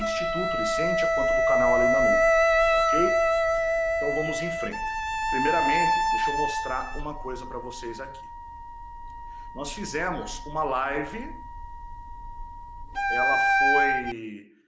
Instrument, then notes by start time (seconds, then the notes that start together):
violin
0.00 E5
4.71 A5
7.06 A#5
12.94 G5